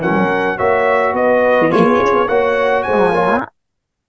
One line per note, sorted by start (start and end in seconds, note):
0.00 0.59 F#3
0.00 0.58 C#4
0.00 0.56 A#4
0.00 0.58 F#5
0.56 1.13 A#3
0.56 1.70 F#4
0.56 1.13 C#5
0.56 1.14 E5
1.13 1.98 B3
1.13 1.71 B4
1.13 1.71 D#5
1.70 2.27 F4
1.70 2.27 G#4
1.70 2.28 C#5
2.01 2.12 C#4
2.12 2.26 B3
2.27 2.84 A#3
2.27 3.13 F#4
2.27 2.84 C#5
2.27 2.82 F#5
2.82 3.10 G#3
2.82 3.12 C5
2.82 3.39 G#5
3.10 3.38 A#3
3.10 3.39 F4
3.10 3.39 C#5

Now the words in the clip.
Mm. Et voilà.